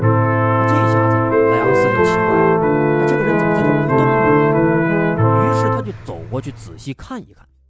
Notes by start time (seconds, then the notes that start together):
0.00 A2 C4 E4 A4
1.30 A3 C5
1.62 G3 B3
1.94 F3 A3 A4
2.26 E3 G4
2.60 D3 F4 B4
3.22 E3 G#3 E4
3.59 D3
3.87 C3 A3 C5
4.23 D3
4.53 E3 B4
4.87 G#3
5.17 A2 C4 A4